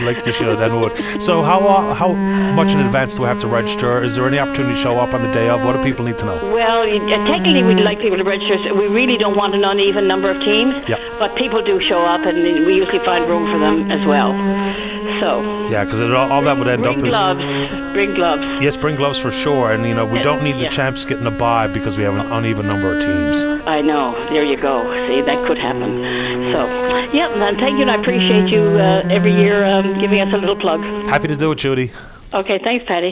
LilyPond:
\new Staff \with { instrumentName = "cello" } { \time 4/4 \tempo 4 = 61 ais4 gis4 g4 gis4 | cis'4 c'4 ais4 gis8 fis8 | gis2 cis'4 ais4 | dis'4 ais8 gis8 g4 gis4 |
cis'4 cis4 cis'4 c'4~ | c'4 cis'2 d'4 | ais4 b4 b,4 b8 ais8 | gis8 fis8 e8 f8 g4 gis4 | }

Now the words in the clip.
Like you should and would. So how uh, how much in advance do we have to register? Is there any opportunity to show up on the day of? What do people need to know? Well, uh, technically, we'd like people to register. So we really don't want an uneven number of teams, Yeah. but people do show up, and we usually find room for them as well. So, Yeah, because all, all that would end up is gloves. Bring gloves. yes, bring gloves for sure. And you know we Yeah, don't need the champs getting a bye because we have an uneven number of teams. I know. There you go. See, that could happen. So, yep. And thank you, and I appreciate you uh, every year um, giving us a little plug. Happy to do it, Judy. Okay, thanks, Patty.